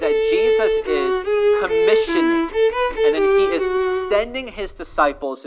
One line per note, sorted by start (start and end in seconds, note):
0.00 0.84 A4
0.85 1.24 F#4
1.24 1.66 G#4
1.68 2.07 A4
2.07 2.49 E4
2.53 2.72 A4
2.72 2.93 B4
2.96 3.15 A4
3.15 3.57 G4
3.58 4.21 F#4